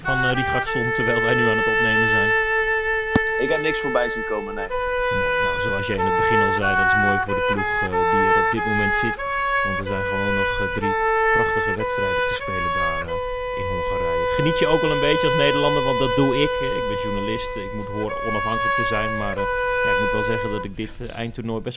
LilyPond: \new Staff \with { instrumentName = "oboe" } { \time 4/4 \tempo 4 = 93 fis'8 g'8 a'2.~ | a'2.~ a'16 b'8.~ | b'4~ b'16 a'4 fis'4 b'8 gis'16~ | gis'16 a'4 gis'4 cis''4 b'8.~ |
b'8. a'4. b'4 cis''8.~ | cis''16 b'2.~ b'8.~ | b'1 | cis''2 b'2 | }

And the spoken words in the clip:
van uh, Richard stond terwijl wij nu aan het opnemen zijn? Ik heb niks voorbij zien komen, nee. Mooi. Nou, zoals jij in het begin al zei, dat is mooi voor de ploeg die er op dit moment zit. Want er zijn gewoon nog drie prachtige wedstrijden te spelen daar in Hongarije. Geniet je ook wel een beetje als Nederlander, want dat doe ik. Ik ben journalist, ik moet horen onafhankelijk te zijn. Maar uh, ja, ik moet wel zeggen dat ik dit uh, eindtoernooi best